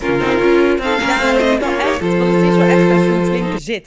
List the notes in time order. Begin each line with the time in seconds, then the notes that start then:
0.01 A#3 C#4 F4 A#4
0.19 C4 D#4
0.38 C#4 F4
0.78 C4 D#4 A4 F5
0.99 A#3 C#4 A#4
1.19 A3 C4 C5
1.38 D#5
1.60 A#3 C#4 F4 C#5
1.78 D#4 G4
2.00 F3 F4 A4 C5
3.41 D#4